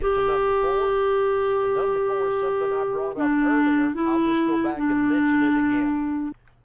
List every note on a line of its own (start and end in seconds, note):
0.01 3.17 G4
3.17 3.94 D4
3.94 4.73 E4
4.76 6.32 D4